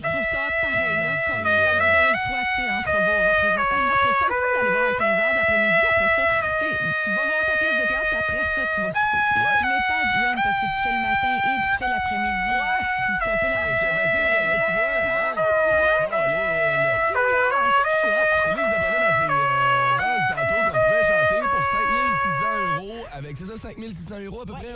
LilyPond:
\new Staff \with { instrumentName = "trumpet" } { \time 4/4 \tempo 4 = 84 e''2 dis''8 e''8 fis''4 | dis''4 cis''4 b'4 e''4~ | e''4 dis''2.~ | dis''8 gis''4 fis''4 g''4.~ |
g''8 fis''2 e''4.~ | e''4. dis''4 e''4. | b'8 cis''8 dis''4 e''4 cis''4 | fis''8 e''8 dis''4 cis''2 | }